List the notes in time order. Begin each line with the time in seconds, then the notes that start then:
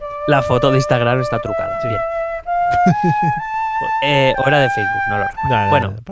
0.00 D5
1.43 E5
2.45 F5
2.90 G#5
3.38 A5
4.34 G5
5.35 A5